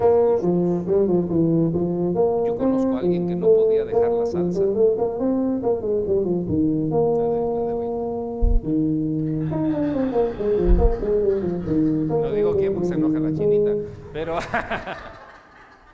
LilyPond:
\new Staff \with { instrumentName = "tuba" } { \time 4/4 \tempo 4 = 139 ais4 f4 g8 f8 e4 | f4 ais4 c'4 f4 | a4 ais4 f8 g8 a8 ais8 | c'4 ais8 gis8 g8 f8 dis4 |
ais1 | dis2 dis'8 d'8 c'8 ais8 | gis8 f8 ais8 gis8 g8 f8 dis4 | ais8 gis8 g8 f8 dis4 gis4 | }